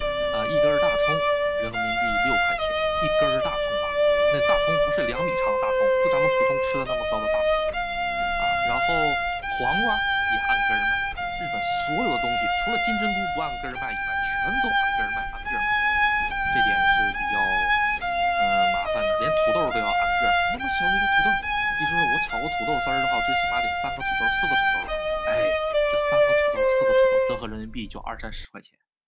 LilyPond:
\new Staff \with { instrumentName = "violin" } { \time 4/4 \tempo 4 = 70 d''2 f''4 dis''4 | d''2 c''2 | dis''4 f''2 g''4~ | g''4 f''2. |
g''2 gis''4 g''4 | gis''4 f''4 dis''4 f''4 | g''4 gis''4 f''2 | g''4 dis''4 d''4 c''4 | }